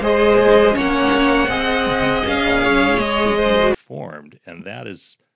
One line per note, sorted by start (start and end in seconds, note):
0.00 0.75 G#3
0.00 0.71 G#4
0.00 0.74 C5
0.00 0.76 D#5
0.71 1.48 A#3
0.71 1.46 C#4
0.71 1.49 C#5
0.71 2.26 F#5
1.48 2.23 C4
1.48 3.55 G#4
1.48 2.62 D#5
2.25 2.97 C#4
2.25 2.99 F5
2.63 3.36 C#5
2.97 3.72 G#3
2.97 3.74 D#5
3.36 3.74 C5
3.58 3.75 F#4